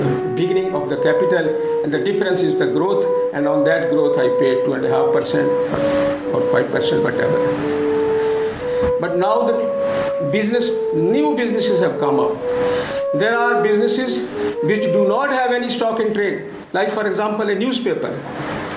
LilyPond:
\new Staff \with { instrumentName = "horn" } { \time 4/4 \tempo 4 = 126 fis'2 b'4 ais'4 | fis'2 b'4 cis''4 | b'2 ais'4 b'4 | cis''4 b'4 ais'4 b'4 |
a'2 b'4 cis''4~ | cis''2 a'2 | b'4 a'4 b'4 cis''4 | gis'4. fis'8 gis'8 ais'8 c''4 | }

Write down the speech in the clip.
beginning of the capital, and the difference is the growth, and on that growth I paid 2.5% or 5%, whatever. But now the business, new businesses have come up. There are businesses which do not have any stock in trade, like, for example, a newspaper